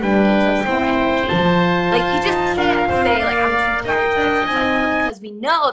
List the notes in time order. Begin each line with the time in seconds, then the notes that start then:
0.00 G3 D4 B4 G5
0.64 C4 E4 C5
1.26 F3 F4 A5
1.92 F4
2.25 D#4
2.56 D4 A#4 F5
2.88 C4 C5
3.05 A#4
3.19 A#3 A#4 D5
3.84 D#4 D#5 G5
4.16 D4
4.46 C4 D#4 G#5